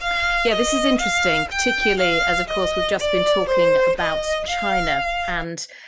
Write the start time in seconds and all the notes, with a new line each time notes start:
0.00 F5
0.50 D#5
0.98 F5
1.50 G5
1.97 F5
2.47 D#5
3.00 D5
3.46 C5
3.98 D#5
4.47 F5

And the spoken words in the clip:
Yeah, this is interesting, particularly as, of course, we've just been talking about China and